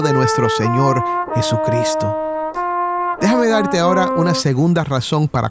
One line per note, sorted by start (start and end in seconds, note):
0.00 0.63 A4
0.63 1.26 F4
1.29 2.54 D#4
2.54 3.18 F4
3.18 3.48 D#4
3.48 3.79 C#4
3.80 4.44 C4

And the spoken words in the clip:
de nuestro Señor Jesucristo. Déjame darte ahora una segunda razón para